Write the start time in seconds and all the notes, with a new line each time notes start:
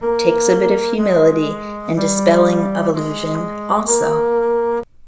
0.00 A#3
0.97 G#3
1.96 G3
2.94 G#3
3.86 A#3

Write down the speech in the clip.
takes a bit of humility and dispelling of illusion also.